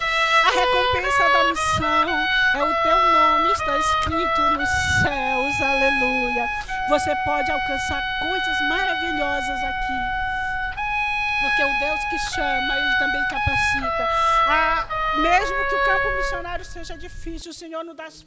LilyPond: \new Staff \with { instrumentName = "oboe" } { \time 4/4 \tempo 4 = 117 e''4 b'4 cis''4 dis''8 e''8 | fis''4 e''2 dis''4 | e''4 fis''4 gis''2~ | gis''4 fis''2.~ |
fis''1~ | fis''4 gis''2. | fis''2 gis''4 e''4~ | e''4 dis''4 cis''2 | }